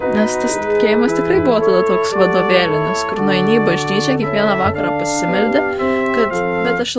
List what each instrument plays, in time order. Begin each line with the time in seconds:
0.00 tuba B3, trombone D#4, horn F#4, trumpet B4
0.53 tuba G#3, horn G#4
1.05 tuba E3, trombone E4
1.57 tuba A3, horn A4, trumpet C#5
2.11 tuba G3, trombone F#4, trumpet D5
2.62 tuba A3, trombone E4, trumpet C#5
3.15 tuba D3, trombone F#4, trumpet D5
4.21 tuba C#4, trombone E4, trumpet E5
4.72 trombone D4, tuba D4, trumpet F5
5.26 tuba B3, horn G4
5.75 trombone C4, tuba C4, trumpet E5
6.30 tuba F3, horn A4, trumpet F5